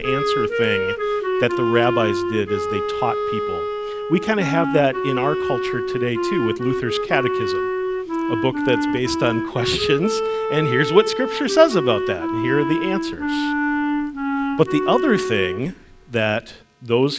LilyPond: \new Staff \with { instrumentName = "clarinet" } { \time 4/4 \tempo 4 = 123 gis'4 ais'4 gis'8 fis'8 f'4~ | f'4 gis'2.~ | gis'4 cis'4 fis'2~ | fis'8 f'4 fis'8 gis'8 fis'4.~ |
fis'8 e'4 d'4 e'4 fis'8 | gis'8 a'2. g'8 | fis'4 e'2 d'4~ | d'4 cis'4 fis'2 | }